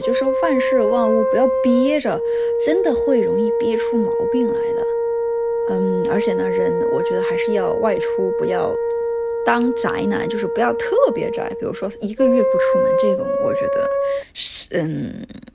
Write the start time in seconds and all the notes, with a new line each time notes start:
0.00 C5
2.03 A#4
12.17 C5
13.19 C#5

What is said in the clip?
就是万事万物不要憋着，真的会容易憋出毛病来的。嗯，而且呢，人我觉得还是要外出，不要。当宅男就是不要特别宅，比如说一个月不出门，这种我觉得是，嗯，